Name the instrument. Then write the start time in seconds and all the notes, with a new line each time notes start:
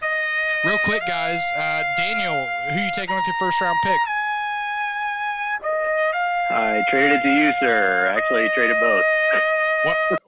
trumpet
0.01 D#5
1.00 F5
3.07 A#5
4.06 G#5
5.62 D#5
6.12 F5
8.15 D#5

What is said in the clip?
real quick, guys. Uh, Daniel, who you taking with your first round pick? I traded it to you, sir. Actually, traded both. What